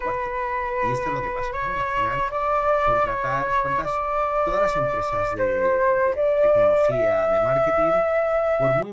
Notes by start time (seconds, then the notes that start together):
0.00 B4
1.52 C#5
2.30 D5
3.06 C#5
3.83 D5
5.37 C5
6.15 D5
6.90 E5